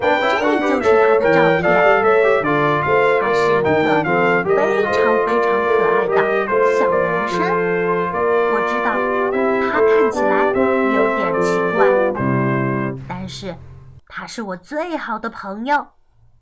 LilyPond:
<<
  \new Staff \with { instrumentName = "trumpet" } { \time 4/4 \tempo 4 = 148 g''4 fis''4 e''4 g''4 | f''4 e''4 d''4 f''4 | d''4 g''4 f''4 dis''4~ | dis''4 d''2 dis''4 |
c''4 d''4 c''2 | d''2. e''4 | c''4 d''4 e''2 | d''2 c''2 | }
  \new Staff \with { instrumentName = "horn" } { \time 4/4 b'4 a'8 b'8 cis''2 | d''4 cis''4 a'4 c''4 | ais'2 a'4 ais'4 | c''4 ais'2. |
c''4. ais'8 a'2 | ais'2 g'2 | a'4 g'2 a'4~ | a'4 g'8 f'8 e'2 | }
  \new Staff \with { instrumentName = "trombone" } { \time 4/4 d'8 e'8 fis'8 g'8 a'4 ais'4 | a'4. g'8 f'2~ | f'4 dis'8 d'8 c'4 g'4 | f'2. g'4 |
f'1~ | f'2. e'4~ | e'4 d'4 c'2~ | c'4 b4 g2 | }
  \new Staff \with { instrumentName = "tuba" } { \time 4/4 b8 cis'8 d'4 a4 e4 | f8 g8 a4 d4 a4 | ais4 dis4 f4 g4 | a4 ais4 a4 g4 |
a4 ais4 f2 | ais2 b4 c'4 | a4 b4 c'4 a4 | f4 g4 c2 | }
>>